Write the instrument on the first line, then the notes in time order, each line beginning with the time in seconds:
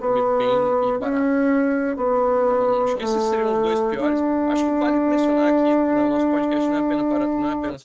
bassoon
0.00 B3
0.99 C#4
1.96 B3
3.00 A3
3.98 D4